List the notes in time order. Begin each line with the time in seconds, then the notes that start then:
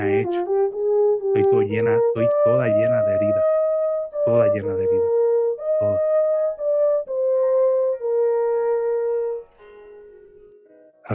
0.00 G4
0.23 F4
0.46 G4
0.72 G#4
1.20 G4
1.69 A#4
2.16 D5
2.63 D#5
4.12 D5
4.62 A#4
5.58 D#5
6.57 D5
7.07 C5
8.00 A#4